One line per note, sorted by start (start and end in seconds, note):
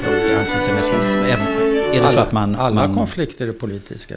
0.00 0.22 D4
0.00 0.21 F#4
0.00 0.46 A4
0.00 0.91 F#5
0.21 0.45 C#4
0.21 0.44 E4
0.44 0.70 B3
0.44 1.35 D4
0.44 1.37 B4
0.70 0.89 A3
0.89 1.35 G3
0.89 1.70 E5
1.37 1.82 A3
1.37 1.81 C#4
1.37 2.28 A4
1.73 2.30 D5
1.81 2.28 D3
1.81 2.27 F#4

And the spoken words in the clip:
Politisk, och antisemitism. Även, är det alla, så att man, alla man, konflikter är politiska.